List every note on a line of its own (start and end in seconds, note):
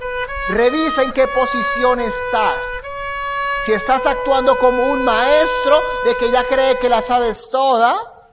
0.00 0.27 B4
0.27 0.56 C#5
0.56 1.12 D#5
1.16 1.97 C#5
1.97 2.82 B4
2.82 3.95 C#5
3.95 7.34 B4